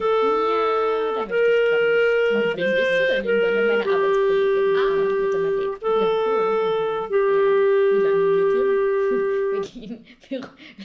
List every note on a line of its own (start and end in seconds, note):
0.00 1.28 A4
1.29 2.57 A#4
2.57 3.21 C5
3.24 3.84 A#4
3.84 5.77 G4
5.81 7.09 A4
7.09 9.66 G4